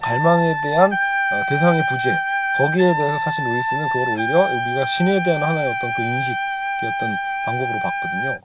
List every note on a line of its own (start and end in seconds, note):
0.00 0.90 A5
0.90 2.77 G5
2.77 4.17 A5
4.17 8.39 G5